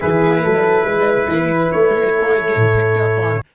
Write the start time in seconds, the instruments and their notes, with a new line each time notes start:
0.00 tuba E3, trombone E4, horn G#4, trumpet B4
0.43 tuba F#3, horn A4
0.84 tuba G#3, horn B4
1.27 tuba E3
1.71 tuba A3, trumpet C#5
2.16 horn A4
2.55 tuba A2